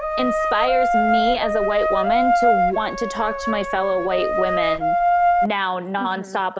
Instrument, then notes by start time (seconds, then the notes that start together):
flute
0.00 D#5
0.67 F5
1.37 D#5
2.03 F5
2.72 C#5
4.08 D#5
4.79 F5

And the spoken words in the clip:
inspires me as a white woman to want to talk to my fellow white women now nonstop mm-hmm.